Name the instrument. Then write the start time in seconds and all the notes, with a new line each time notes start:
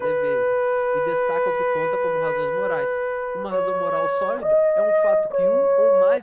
horn
0.00 B4
3.50 C#5
4.41 D#5
5.30 C#5